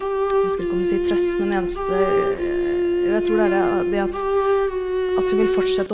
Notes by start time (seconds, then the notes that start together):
0.00 G4
0.57 F4
1.75 G4
2.38 F4
4.12 G4
4.68 F#4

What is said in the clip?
Jeg husker ikke om hun sier trøst, men eneste uh, Jeg tror det er det, det at at hun vil fortsette